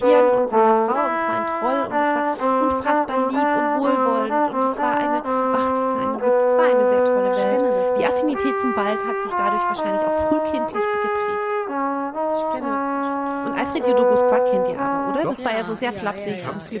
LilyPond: \new Staff \with { instrumentName = "trombone" } { \time 4/4 \tempo 4 = 126 b4 a4 e'2 | d'4 c'4 d'8 c'8 d'4 | c'4 d'8 c'8 d'4 c'4~ | c'4 b2.~ |
b4. g'2 f'8~ | f'8 dis'2 gis'4.~ | gis'8 cis'4 dis'4 cis'4.~ | cis'4 b2 cis'4 | }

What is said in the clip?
Tieren und seiner Frau und es war ein Troll und es war unfassbar lieb und wohlwollend und es war eine, ach, das war eine wirklich, es war eine sehr tolle Ich Welt. kenne das Die nicht. Affinität zum Wald hat sich dadurch wahrscheinlich auch frühkindlich geprägt. Ich kenne das nicht. Und Alfred Jodogus Quack kennt ihr aber, oder? Doch. Das war ja Ja, so sehr ja, flapsig ja, ja, und ja.